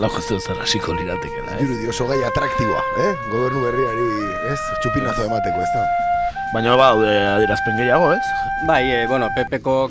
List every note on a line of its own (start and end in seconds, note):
0.00 2.11 A#4
2.11 3.13 C5
3.13 4.18 C#5
4.18 5.23 D#5
5.26 6.32 F5
6.32 9.47 G5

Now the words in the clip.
lako zer zer hasiko liratekela, ez? Dirudi oso gai atraktiboa, eh? Gobernu berriari, ez? Txupinazo emateko, ez da? Baina ba, daude adierazpen gehiago, ez? Bai, e, bueno, Pepeko